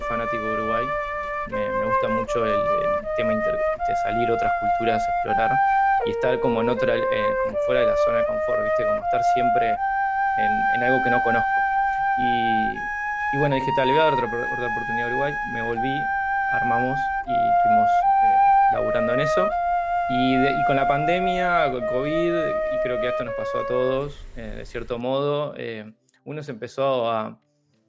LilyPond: \new Staff \with { instrumentName = "flute" } { \time 4/4 \tempo 4 = 80 d''2 c''4 d''4 | dis''4 f''2 g''4 | ais'4 c''4 d''4 dis''4 | f''4 g''2.~ |
g''4 gis''4 ais''4 gis''4~ | gis''4 g''2 f''4 | g''4 dis''4 f''2~ | f''4 dis''2 cis''4 | }